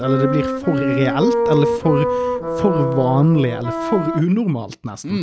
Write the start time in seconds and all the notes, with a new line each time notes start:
0.00 C4
0.61 C#4
1.18 A#3
1.82 B3
2.39 E3
3.63 E4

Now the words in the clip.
Eller det blir for reelt, eller for, for vanlig, eller for unormalt, nesten.